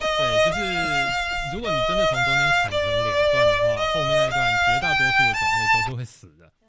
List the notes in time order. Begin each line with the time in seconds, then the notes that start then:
0.00 D#5
0.52 F5
1.64 D#5
2.14 F5
2.71 D5
3.76 D#5
4.30 F5
4.81 G5
5.33 A5